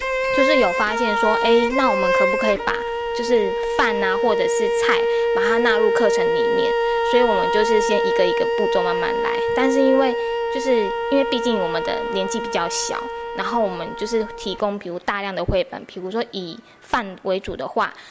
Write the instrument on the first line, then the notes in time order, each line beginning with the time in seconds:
violin
0.00 C5
0.86 A#4
1.70 C5
2.58 A#4